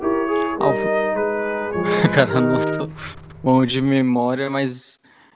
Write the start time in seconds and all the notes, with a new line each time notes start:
0.00 E4 G4 A#4 C#5
0.28 G#4
0.57 G3 D#4 A#4 D#5
1.13 G#3 G#4 B4
1.71 F3 G#3 C#5
2.02 B4
2.25 D#3 D#4 G4 A#4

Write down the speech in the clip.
Ah, o... Cara, não sou bom de memória, mas